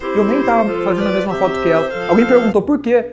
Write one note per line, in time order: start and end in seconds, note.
0.00 0.63 C4
0.00 0.64 E4
0.00 0.65 G4
0.00 0.94 C5
0.63 1.27 F3
0.63 1.28 F4
0.63 0.97 A4
0.96 1.29 B4
0.96 1.28 D5
1.28 1.92 C3
1.28 1.90 G4
1.28 2.53 C5
1.28 1.90 E5
1.90 2.53 F3
1.90 2.53 A4
1.90 2.53 F5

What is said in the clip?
E eu nem tava fazendo a mesma foto que ela. Alguém perguntou por quê?